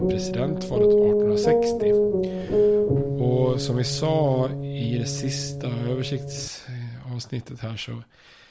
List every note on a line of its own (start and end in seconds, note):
0.00 0.72 F#3
0.73 1.43 G#3
1.43 1.78 A#3
1.78 2.11 G#3
2.11 2.47 F#3
2.51 2.87 G#3
2.89 6.48 C#3